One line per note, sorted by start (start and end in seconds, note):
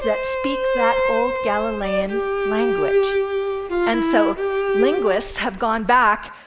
0.00 1.81 C5
1.81 2.04 D5
2.09 3.69 G4
3.69 3.92 F4
3.92 4.36 E4
4.36 5.28 G4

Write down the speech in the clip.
that speak that old Galilean language. And so linguists have gone back